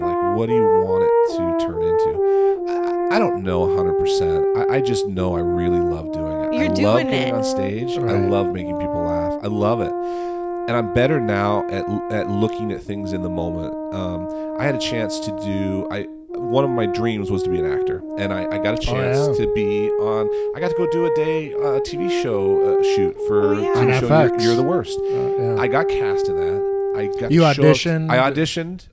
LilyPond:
\new Staff \with { instrumentName = "horn" } { \time 4/4 \tempo 4 = 70 f'8 a'8 ais'8 e'8 a'8 g'8 f'4 | g'2 f'4 dis'4 | c'4 f'4 d'4 f'4~ | f'2. dis'4~ |
dis'2. f'4 | fis'4 dis'4 gis'2 | ais'4 gis'8 f'8 g'4 gis'8 g'8 | f'4 g'2. | }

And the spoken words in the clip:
Like, what do you want it to turn into? I, I don't know 100%. I, I just know I really love doing it. You're I love doing getting it. on stage. I love making people laugh. I love it and I'm better now at at looking at things in the moment. Um, I had a chance to do I one of my dreams was to be an actor, and I, I got a chance Oh, yeah. to be on. I got to go do a day uh, TV show uh, shoot for Oh, yeah. TV On show. You're, you're the worst. Uh, yeah. I got cast in that. I got You show up- auditioned? I auditioned.